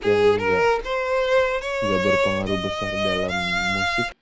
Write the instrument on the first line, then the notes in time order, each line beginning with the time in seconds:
violin
0.02 G#4
0.38 A#4
0.84 C5
1.61 C#5
2.46 D#5
3.28 F5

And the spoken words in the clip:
yang enggak nggak berpengaruh besar dalam musik